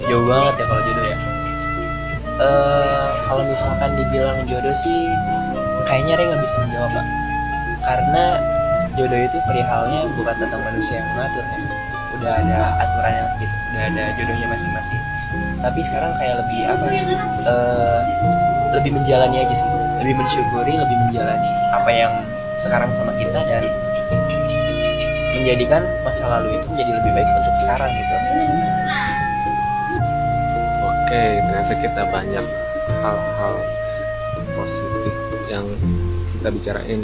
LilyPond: \new Staff \with { instrumentName = "flute" } { \time 4/4 \tempo 4 = 54 cis''8 dis''8 e''4 dis''4 e''4 | fis''4 dis''4 gis''4 fis''8 e''8 | fis''4 gis''2 fis''4 | gis''2 fis''2 |
f''4 fis''4 gis''8 fis''8 f''4 | dis''1 | f''4 fis''4 gis''4 f''4~ | f''4 dis''2 cis''4 | }